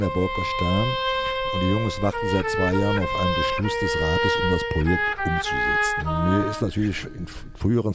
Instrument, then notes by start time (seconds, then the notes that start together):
oboe
0.00 C5
2.12 A#4
2.42 A4
2.71 A#4
3.00 C5
3.63 A#4
4.85 G#4
5.17 G4
5.44 G#4
6.04 D#4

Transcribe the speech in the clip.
der Bolker Stern und die Jungs warten seit zwei Jahren auf einen Beschluss des Rates, um das Projekt umzusetzen. Mir ist natürlich in früheren